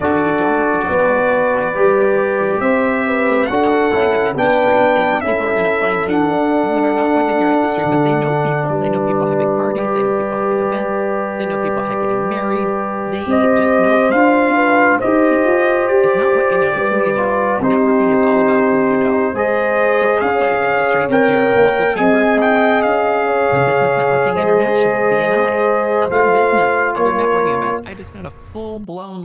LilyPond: <<
  \new Staff \with { instrumentName = "trumpet" } { \time 4/4 \tempo 4 = 69 d''2. e''4 | fis''4 g''4 e''4 fis''4~ | fis''2 d''2~ | d''2.~ d''16 dis''8.~ |
dis''16 f''4 dis''4 d''4.~ d''16~ | d''16 c''2 dis''4 f''8.~ | f''16 g''4 gis''8 g''8 f''4.~ f''16 | dis''2 f''4 cis''4 | }
  \new Staff \with { instrumentName = "horn" } { \time 4/4 a'4 b'2 c''8 b'8 | a'4 b'4 a'2~ | a'2 b'2~ | b'2.~ b'16 c''8.~ |
c''8. b'8 c''2 b'8.~ | b'16 g'2 c''4 cis''8.~ | cis''4~ cis''16 dis''4. cis''4~ cis''16 | c''2. ais'4 | }
  \new Staff \with { instrumentName = "trombone" } { \time 4/4 fis'2 g'2 | fis'8 e'8 d'4 e'4 d'4~ | d'2.~ d'16 g'8.~ | g'1~ |
g'16 f'4 g'2~ g'8 f'16~ | f'16 dis'2 gis'4.~ gis'16~ | gis'16 ais'4 gis'2~ gis'8.~ | gis'2 f'2 | }
  \new Staff \with { instrumentName = "tuba" } { \time 4/4 d'4 b4 g4 c'4 | d'8 cis'8 b4 cis'4 d'4~ | d'4 d4 g2~ | g2.~ g16 c'8.~ |
c'16 d'4 dis'8 f'8 g'4 g8.~ | g16 c'2 gis4 cis'8.~ | cis'16 c'8 ais8 c'4 cis'8. cis4 | gis2 a4 ais4 | }
>>